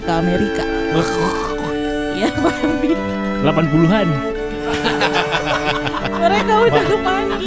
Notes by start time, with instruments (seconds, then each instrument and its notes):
0.00 cello C#4, viola E4, violin A4 G5
1.46 viola D4, cello D4, violin F#5
2.18 cello B3, violin B4
2.88 cello G3, violin E5
3.62 cello A3, viola C#4, violin A4
4.34 viola D4, violin F#5
4.52 cello D3
5.97 cello G3, violin A#4 E5
6.70 cello A3, viola C#4, violin A4
7.05 violin G4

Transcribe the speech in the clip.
ke Amerika? Iya, Pak Abi. 80-an. Mereka udah ke mana?